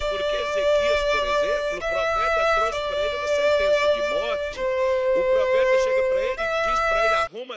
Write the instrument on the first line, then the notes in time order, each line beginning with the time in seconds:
violin
0.00 D5
1.81 E5
2.71 D5
4.55 C5
6.37 E5